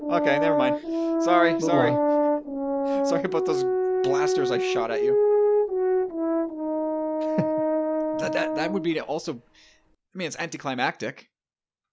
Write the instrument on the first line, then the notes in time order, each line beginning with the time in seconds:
horn
0.00 D4
0.83 E4
1.61 D4
2.45 C#4
3.24 F#4
4.89 G#4
5.68 F#4
6.09 E4
6.48 D#4